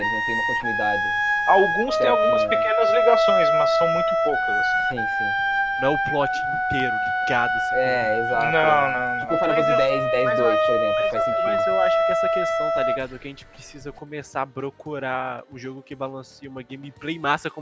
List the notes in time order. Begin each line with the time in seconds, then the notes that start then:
0.00 A#5
0.62 G#5
1.87 D#5
2.47 E5
4.30 F#5
4.95 G5
6.19 F#5
9.27 E5
9.88 D#5
11.13 E5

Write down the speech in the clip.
Eles não têm uma continuidade. Alguns têm algumas né? pequenas ligações, mas são muito poucas, assim. Sim, sim. Não é o plot inteiro ligado, assim. É, exato. Não, não, Tipo não. Final Mas Fantasy eu- 10 e 10 mas eu 2, acho- por exemplo, Mas faz eu, sentido. mas eu acho que essa questão, tá ligado? Que a gente precisa começar a procurar o jogo que balanceia uma gameplay massa com